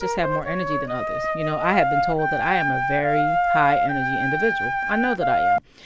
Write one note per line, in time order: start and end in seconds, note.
0.00 0.20 A#4
0.21 0.42 C5
0.43 0.86 C#5
0.86 1.71 D#5
1.71 2.14 F5
2.17 3.02 G5
3.02 3.88 F5
3.88 5.17 G5
5.19 5.58 F5